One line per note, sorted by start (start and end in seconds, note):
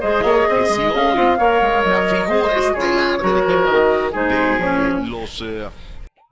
0.00 0.23 G#3
0.00 1.14 G#4
0.00 0.23 C5
0.00 0.92 D#5
0.23 0.46 A#3
0.23 0.48 C#5
0.48 0.69 C4
0.48 1.38 D#5
0.69 0.92 G#3
0.94 1.16 C#4
0.94 1.83 F5
1.14 1.38 C4
1.14 1.37 F4
1.38 1.61 A#3
1.38 2.28 A#4
1.38 2.29 C#5
1.61 1.84 G#3
1.83 2.28 F#3
1.83 2.75 D#5
2.28 2.74 G#3
2.28 2.51 G#4
2.28 2.72 C5
2.51 2.74 F#4
2.72 3.21 C#3
2.72 3.20 F4
2.72 3.18 G#4
2.72 3.65 C#5
3.20 3.45 F#3
3.20 4.11 F#4
3.20 4.11 A#4
3.45 3.68 F3
3.65 4.14 D#3
3.65 4.10 D#5
4.11 4.57 G#3
4.11 4.59 D#4
4.11 5.03 G#4
4.11 4.60 C5
4.57 5.03 F3
4.57 5.07 C#4
4.57 5.05 C#5